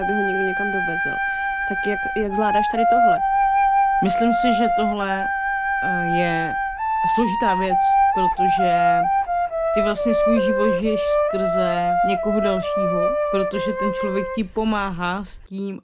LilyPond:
\new Staff \with { instrumentName = "flute" } { \time 4/4 \tempo 4 = 133 g''1~ | g''4 gis''4 f''4 g''4~ | g''4 f''2 g''4~ | g''2. a''4 |
ais''4 g''4 a''8 g''8 f''4 | g''8 f''8 e''4 d''4 c''4 | d''4 e''4 f''4 e''4 | d''2 c''2 | }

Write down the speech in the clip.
aby ho někdo někam dovezl. Tak jak, jak zvládáš tady tohle? Myslím si, že tohle je složitá věc, protože ty vlastně svůj život žiješ skrze někoho dalšího, protože ten člověk ti pomáhá s tím,